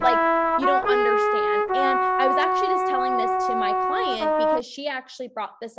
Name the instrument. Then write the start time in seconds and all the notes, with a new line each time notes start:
trombone
0.00 E4
0.62 F#4
0.85 G#4
1.68 F#4
4.20 D#4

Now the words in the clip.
Like, you don't understand. And I was actually just telling this to my client because she actually brought this